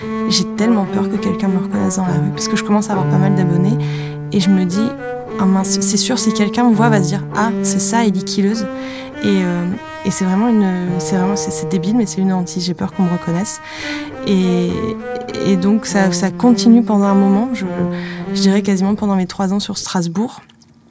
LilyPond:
\new Staff \with { instrumentName = "double bass" } { \time 4/4 \tempo 4 = 102 a4 fis8 g8 a8 g8 fis8 d8 | a4 d2~ d8 d'8 | cis'8 b8 a8 g4 a4 d8~ | d8 g2 c'4 d'8~ |
d'8 dis'2 dis4.~ | dis2 dis'4. d'8 | c'8 ais8 a8 b8 c'4 f4 | g4 c'4 f4 g4 | }